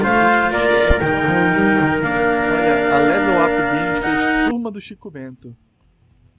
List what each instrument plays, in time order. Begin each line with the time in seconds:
0.00 double bass A3, cello F4, trumpet C5, clarinet F5
0.50 double bass A#3, trumpet A#4, clarinet D5
0.99 double bass D#3, cello D#4, clarinet G5
1.27 double bass F3
1.53 double bass G3
1.80 double bass D#3
2.02 double bass A#3, cello D4, clarinet F5
4.01 double bass D#4, cello D#4, clarinet F#5